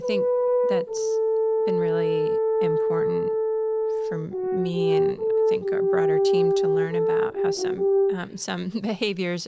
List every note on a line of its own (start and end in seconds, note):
0.00 0.86 B4
0.87 4.30 A4
4.30 4.72 F#4
4.72 5.15 G4
5.18 5.60 A4
5.60 6.89 G4
6.89 7.33 A4
7.34 7.56 G4
7.57 7.76 F#4
7.76 8.20 G4